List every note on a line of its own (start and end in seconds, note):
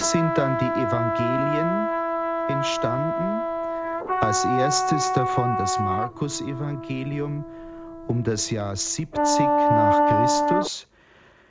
0.00 4.04 E4
4.08 6.09 F#4
6.09 9.13 E4
9.13 10.65 D4